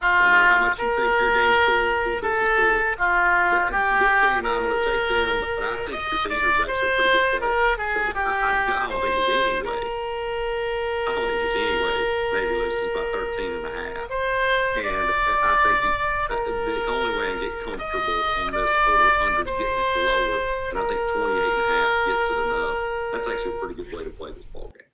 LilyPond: \new Staff \with { instrumentName = "oboe" } { \time 4/4 \tempo 4 = 81 f'4 ais'2 a'4 | f'4 g'4 ais'2 | dis''8 d''8 c''4 ais'8 gis'8 g'4 | c''4 ais'2.~ |
ais'2. c''4 | d''2 ais'2 | dis''4 d''4~ d''16 c''4.~ c''16 | ais'1 | }